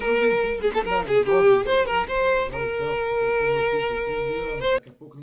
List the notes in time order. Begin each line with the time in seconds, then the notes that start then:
0.00 A#4
0.61 G#4
0.74 A4
0.84 A#4
1.08 G#4
1.25 G4
1.66 C5
1.85 A#4
2.08 C5
2.52 A#4
4.60 C5